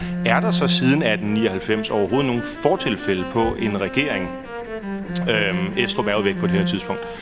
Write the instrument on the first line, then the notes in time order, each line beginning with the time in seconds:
cello
0.00 F3
1.26 A#3
1.68 A3
1.90 A#3
2.10 C4
2.35 D4
2.54 E4
2.75 C4
2.98 D4
3.17 C4
3.35 B3
3.57 G3
3.82 C4
4.44 A#3
4.65 A3
4.82 G3
5.07 F3
5.30 E3
5.47 F3
5.73 G3
5.93 G#3
6.15 G3
6.34 F3
6.76 A#3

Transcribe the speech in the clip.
er der så siden 1899 overhovedet nogle fortilfælde på en regering, øhm, Estrup er jo væk på det her tidspunkt,